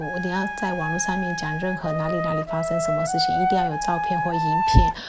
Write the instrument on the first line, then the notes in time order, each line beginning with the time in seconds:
flute
0.00 G#5
1.82 D#5
2.46 E5
3.06 F#5
3.69 G#5
4.30 A5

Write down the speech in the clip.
你要在网络上面讲任何哪里哪里发生什么事情，一定要有照片或影片。